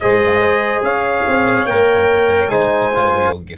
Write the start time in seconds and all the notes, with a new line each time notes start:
0.00 G#3 G#4 C5 D#5
0.81 C#4 C#5 F5
1.27 C4
1.65 A#3 A#4 G5
2.47 G#3 D#4 C5 G#5
2.94 F4